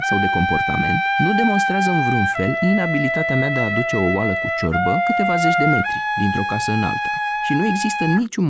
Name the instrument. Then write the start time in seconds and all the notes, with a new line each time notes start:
trumpet
0.00 G5
2.34 E5
4.72 F5
5.83 G#5